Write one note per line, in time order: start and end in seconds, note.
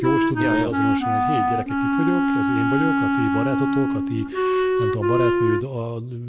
0.00 0.32 E4
0.32 0.65 D#4
0.69 0.99 C#4
0.99 1.65 B3
1.65 4.29 C#4
4.32 4.98 F#4
4.98 5.63 F4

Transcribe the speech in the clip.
jó, és tudnak ja, ja. azonosulni, hogy hé, gyerekek, itt vagyok, ez én vagyok, a ti barátotok, a ti, nem tudom, barátnőd, a